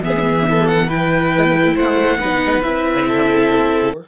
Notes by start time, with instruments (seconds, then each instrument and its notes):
0.00 cello E3, viola B3, violin G#4 E5
0.50 violin A4
0.68 violin F#5
0.87 viola E4, violin B4 G5
1.74 cello A3, violin C5 F#5
2.18 cello B3, viola D#4, violin B4
2.62 cello C4, viola E4, violin E5
3.07 violin A4